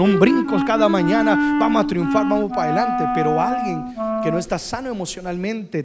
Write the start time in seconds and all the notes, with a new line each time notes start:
0.00 G4
0.23 E4
0.43 C#4
0.72 D4
0.84 E4
0.96 D4
1.95 C#4
2.47 B3
3.94 A3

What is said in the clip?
un brinco cada mañana. Vamos a triunfar, vamos para adelante. Pero alguien que no está sano emocionalmente,